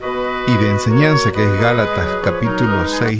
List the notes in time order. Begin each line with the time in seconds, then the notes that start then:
0.00 B2 F#4 B4 D#5
0.46 B3
0.88 A#3 C#5
1.33 B3 B4 D#5
1.57 A#3
1.76 G#3 G#4
2.00 F#3
2.20 F3 C#5
2.43 F#3 D#4 A#4
2.66 G#3 B4
2.91 G#4
3.03 F#4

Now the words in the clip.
y de enseñanza, que es Gálatas capítulo 6